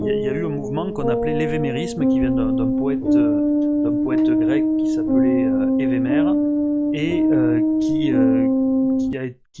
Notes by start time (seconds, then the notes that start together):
0.00 G#3
1.00 A#3
1.99 C4
3.04 D4
4.05 D#4
5.07 C4
6.06 D4
7.10 D#4
8.11 C4